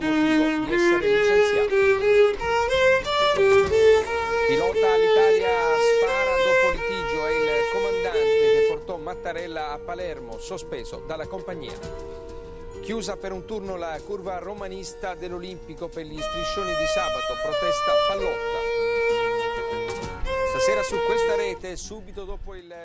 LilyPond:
\new Staff \with { instrumentName = "violin" } { \time 4/4 \tempo 4 = 89 dis'4 f'8 gis'4 g'8 gis'8 ais'8 | c''8 d''8 g'8 a'8 ais'4 a'4 | ais'4 c''4 ais'2 | a'4 ais'2.~ |
ais'1~ | ais'1 | dis''2 d''4 ais'4~ | ais'2 c''4 ais'4 | }